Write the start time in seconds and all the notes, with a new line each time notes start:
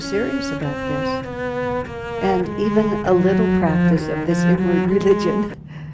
0.00 C#4
0.62 C4
1.24 B3
1.86 A#3
2.44 G#3
3.07 F#3
3.66 F3
3.99 D#3
4.28 F3
4.58 F#3
4.88 G#3